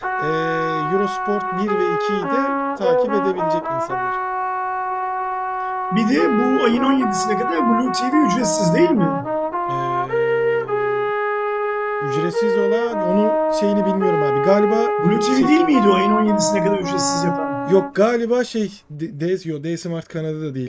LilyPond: \new Staff \with { instrumentName = "trombone" } { \time 4/4 \tempo 4 = 107 fis'2. gis'4 | cis'4 b8 cis'8 dis'8 e'8 fis'4~ | fis'2. gis'4 | cis'8 fis'4 f'8 fis'8 f'8 dis'4 |
cis'8 dis'8 f'4 ais'4 gis'4~ | gis'2 ais'4 dis'4~ | dis'4 gis'2~ gis'8 fis'8 | f'4 dis'4 cis'2 | }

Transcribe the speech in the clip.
e, Eurosport 1 ve 2'yi de takip edebilecek insanlar. Bir de bu ayın 17'sine kadar Blue TV ücretsiz değil mi? Eee Ücretsiz olan onu şeyini bilmiyorum abi. Galiba Blue TV şey, değil miydi o ayın 17'sine kadar ücretsiz yapan? Yok galiba şey DS yok DS Smart Kanada'da değil.